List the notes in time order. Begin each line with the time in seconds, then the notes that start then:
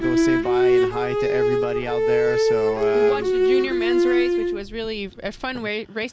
0.00 E4
0.43 F#4
0.90 G#4
1.86 A4
2.76 G#4
3.21 F#4
3.68 F4